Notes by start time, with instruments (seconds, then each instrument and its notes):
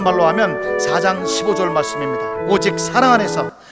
0.00 tuba F#3, trombone A3, horn F#4, trumpet D5
0.60 tuba G#3, trombone B3
1.14 tuba A3, trombone C#4, trumpet C#5
1.20 horn E4
1.47 trombone D4
1.75 trombone E4, horn A4
2.36 tuba E3, trumpet B4
2.94 trombone D4, horn G#4